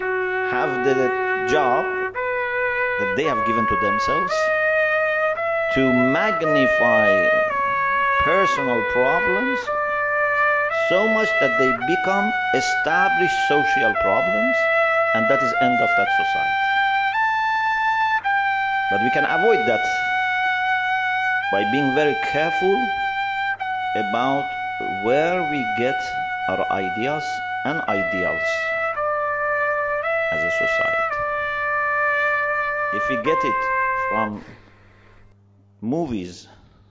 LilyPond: \new Staff \with { instrumentName = "trumpet" } { \time 4/4 \tempo 4 = 56 fis'2 b'4 cis''4 | dis''4 e''4 dis''4 cis''4 | b'4 d''4 e''4 fis''4 | g''4 e''4. f''8 g''4 |
a''4 g''4 fis''2 | g''2 fis''2~ | fis''2 e''4 d''4 | e''4 d''2 c''4 | }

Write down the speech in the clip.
have the job that they have given to themselves to magnify personal problems so much that they become established social problems and that is end of that society. But we can avoid that by being very careful about where we get our ideas and ideals as a society. If we get it from movies